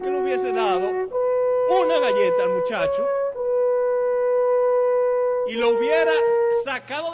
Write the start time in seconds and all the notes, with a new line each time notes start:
0.00 F#4
1.11 B4
2.76 C#5
3.34 B4
5.54 A#4